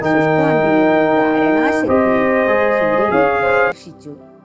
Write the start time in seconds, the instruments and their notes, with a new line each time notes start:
0.00 tuba D#3, trombone D#4, horn A#4, trumpet G5
0.62 tuba D#4
1.85 tuba C4, trombone G4, horn C5, trumpet D#5
2.46 tuba G#3, trombone G#4
3.11 tuba C#4, horn C#5, trumpet F5
3.42 horn C5